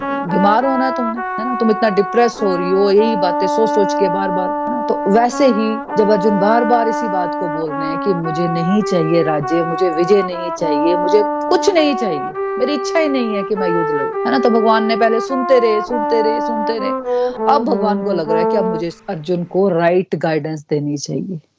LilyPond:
\new Staff \with { instrumentName = "trombone" } { \time 4/4 \tempo 4 = 102 cis'8 d'8 e'4 fis'2 | cis'4 d'2.~ | d'4 cis'4 d'2~ | d'4 cis'4 fis'4 g'4 |
fis'4. e'8 d'2 | fis'4 g'2 a'4 | g'2 f'4 d'4~ | d'8 c'8 b8 a8 g4 a4 | }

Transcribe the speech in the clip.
बीमार होना है तुमने, है ना? तुम इतना डिप्रेस हो रही हो, यही बातें सोच सोच के बार बार है ना? तो वैसे ही जब अर्जुन बार बार इसी बात को बोल रहे हैं कि मुझे नहीं चाहिए राज्य, मुझे विजय नहीं चाहिए, मुझे कुछ नहीं चाहिए मेरी इच्छा ही नहीं है कि मैं युद्ध लड़ू। है ना? तो भगवान ने पहले सुनते रहे सुनते रहे सुनते रहे। अब भगवान को लग रहा है कि अब मुझे अर्जुन को राइट गाइडेंस देनी चाहिए।